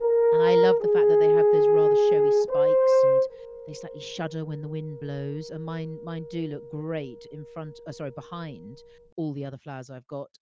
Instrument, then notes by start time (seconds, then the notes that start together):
horn
0.00 A#4
0.80 G#4
2.48 C5
3.30 A#4